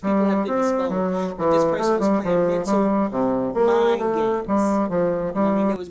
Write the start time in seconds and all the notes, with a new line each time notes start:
0.02 G3
0.46 C4
0.89 F#3
1.38 E3
1.77 A3
1.99 G3
2.24 F3
2.65 G3
3.10 C3
3.54 A#3
3.98 A3
4.47 G3
4.89 F3
5.34 G3